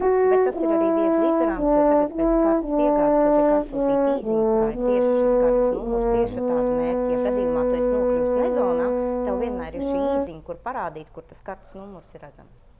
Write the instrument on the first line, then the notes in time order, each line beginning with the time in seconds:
horn
0.00 F#4
0.55 E4
1.56 D4
2.09 E4
2.62 D4
3.67 C#4
4.22 A3
4.72 B3
5.79 A#3
6.29 B3
9.74 C#4